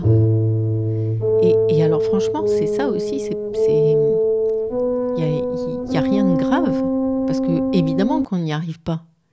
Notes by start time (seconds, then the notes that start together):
0.02 A2
1.20 A3
2.35 G#3
3.52 A3
4.70 B3
5.88 C4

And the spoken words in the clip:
Mhm. Et, alors franchement, c'est ça aussi, c'est il n'y a, y a rien de grave, parce que évidemment qu'on n'y arrive pas.